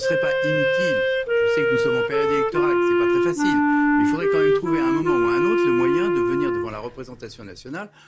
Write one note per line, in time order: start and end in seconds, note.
0.00 1.25 C5
1.26 2.09 A#4
2.09 2.51 A4
2.52 3.35 F4
3.35 4.18 D4
4.19 4.61 G4
4.62 5.02 E4
5.02 6.69 F4